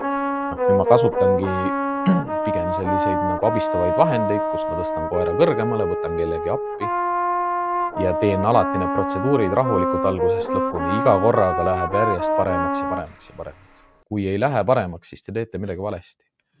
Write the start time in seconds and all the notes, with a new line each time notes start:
0.00 C#4
0.56 B3
0.83 A#3
1.13 B3
1.44 C#4
2.26 D#4
2.85 D4
3.42 D#4
5.12 G#4
6.80 F4
7.93 D#4
8.49 C#4
9.60 C4
10.16 A#3
10.45 C4
10.77 C#4
11.33 F#4
11.92 F4
12.17 D#4
12.46 C#4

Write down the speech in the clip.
noh, nüüd ma kasutangi pigem selliseid nagu abistavaid vahendeid, kus ma tõstan koera kõrgemale, võtan kellegi appi ja teen alati need protseduurid rahulikult algusest lõpuni, iga korraga läheb järjest paremaks ja paremaks ja paremaks. kui ei lähe paremaks, siis te teete midagi valesti.